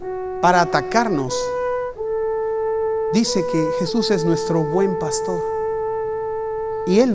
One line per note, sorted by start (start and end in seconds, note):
0.00 1.27 F#4
1.27 1.92 B4
1.96 3.24 A4
3.24 3.85 B4
3.85 7.08 A4